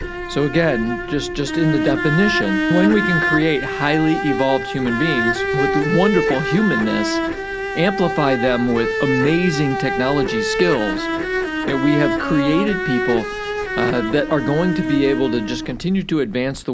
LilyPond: \new Staff \with { instrumentName = "cello" } { \time 4/4 \tempo 4 = 123 f'2. dis'4 | f'4 dis'4 f'4 g'4~ | g'2 f'4 g'4 | a'4 g'8 f'8 e'4 g'4~ |
g'2 a'4 g'4~ | g'4 a'4 dis'8 e'8 fis'8 dis'8 | e'4 cis'4 fis'4 gis'4 | fis'8 e'8 dis'2. | }